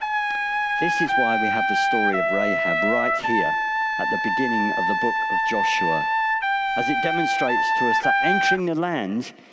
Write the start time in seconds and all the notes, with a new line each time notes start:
0.00 G#5
1.08 G5
2.13 E5
3.23 A5
6.41 G5
7.48 A5
8.03 G5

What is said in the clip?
This is why we have the story of Rahab right here at the beginning of the book of Joshua, as it demonstrates to us that entering the land,